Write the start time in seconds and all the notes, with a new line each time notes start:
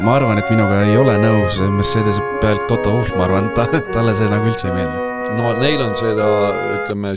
0.00 C#4 F4 C#5 F5
0.41 F#4
0.78 G#3 G#4 C5 D#5
1.54 C#3 F4 G#4 C#5
2.31 C#4
2.70 B3 D#4
3.08 A#3 C#4 F#4
3.48 G#4
3.85 F#3 F#4 A#4
4.62 B3 B4 D#5
5.40 A#3
6.17 G#3 G#4 F5